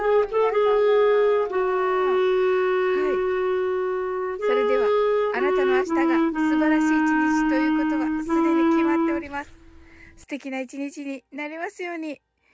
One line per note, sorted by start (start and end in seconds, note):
0.00 0.24 G#4
0.31 0.51 A4
0.51 1.48 G#4
1.50 4.39 F#4
4.39 5.35 G#4
5.35 5.83 F#4
5.85 6.31 E4
6.31 8.25 D#4
8.25 9.22 E4